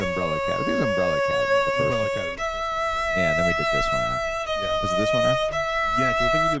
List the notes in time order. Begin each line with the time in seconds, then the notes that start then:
0.00 C#5
2.38 E5
4.46 D#5
5.52 E5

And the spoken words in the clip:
Umbrella Academy? I think it was Umbrella Academy, the first. Umbrella Academy was the first one we did. Yeah, and then we did this one after. Yeah, Was it this one after? yeah, because I think we did